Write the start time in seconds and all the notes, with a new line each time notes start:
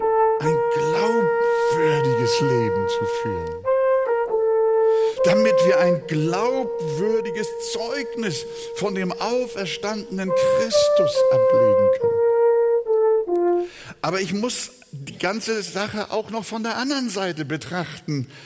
0.00 A4
0.42 A#4
3.64 C5
4.07 A#4
4.30 A4
5.16 C5
6.01 A#4
10.26 C5
10.71 D5
11.14 C5
12.00 A#4
12.86 A4
13.27 F4